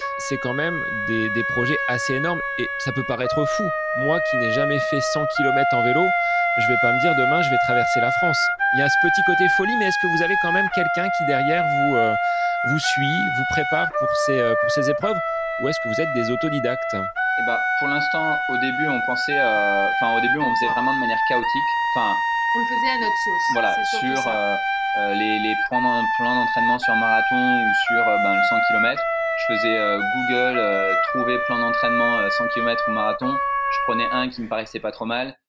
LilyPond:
\new Staff \with { instrumentName = "trumpet" } { \time 4/4 \tempo 4 = 56 cis''2. dis''4~ | dis''4 f''2. | g''4 gis''4 f''2 | fis''4 d''4 e''2 |
fis''2 g''4 a''4 | ais''2 g''2 | a''4 g''4 f''4 e''4 | fis''8 e''8 d''2 cis''4 | }